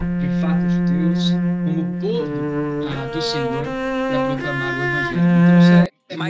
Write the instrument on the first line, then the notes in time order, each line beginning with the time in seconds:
cello
0.00 F3
2.18 D3
2.95 A#3
3.65 C4
4.40 F4
5.14 F3